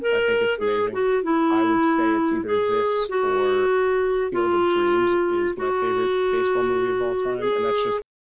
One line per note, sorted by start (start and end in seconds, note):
0.00 0.58 A#4
0.58 0.89 G#4
0.92 1.23 F#4
1.23 2.45 E4
2.45 3.06 G#4
3.08 4.31 F#4
4.31 5.55 F4
5.56 7.38 F#4
7.38 8.00 G#4